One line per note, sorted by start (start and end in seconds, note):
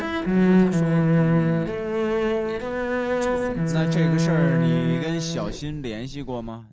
0.00 0.24 E4
0.25 0.71 F#3
0.71 1.66 E3
1.66 2.60 A3
2.60 3.55 B3
3.55 5.46 E3